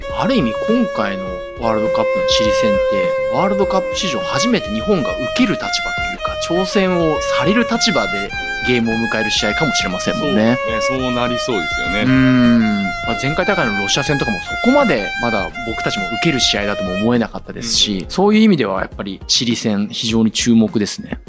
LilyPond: \new Staff \with { instrumentName = "violin" } { \time 4/4 \tempo 4 = 112 cis''2. c''4~ | c''2.~ c''8 cis''8~ | cis''8 dis''2 f''4 dis''8~ | dis''8 cis''2 f''4 g''8~ |
g''8 gis''4 f''4 dis''4 cis''8~ | cis''8 dis''4 f''4 dis''4 f''8~ | f''4 g''4 gis''4 f''4 | g''4 f''2 dis''4 | }